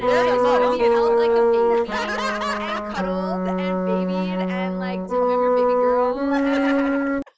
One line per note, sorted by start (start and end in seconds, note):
0.00 0.77 B3
0.77 1.85 A#3
1.87 2.94 G#3
2.96 5.08 F#3
5.08 6.14 B3
6.14 7.21 C#4